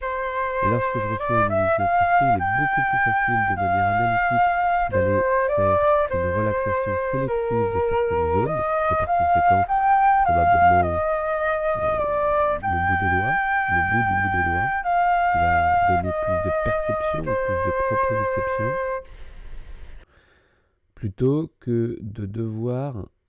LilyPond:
\new Staff \with { instrumentName = "flute" } { \time 4/4 \tempo 4 = 101 c''2 d''8 e''8 f''4 | g''2 f''2~ | f''16 c''4 d''4 c''4.~ c''16~ | c''16 ais'2 dis''4 f''8.~ |
f''16 g''4 f''4 dis''4.~ dis''16~ | dis''16 d''4 g''2~ g''8.~ | g''4 f''2 dis''4~ | dis''4 c''2. | }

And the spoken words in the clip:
Et lorsque je reçois un musicien crispé, il est beaucoup plus facile de manière analytique d'aller faire une relaxation sélective de certaines zones, et par conséquent probablement euh, le bout des doigts, le bout du bout des doigts, qui va donner plus de perception, plus de proprioception, plutôt que de devoir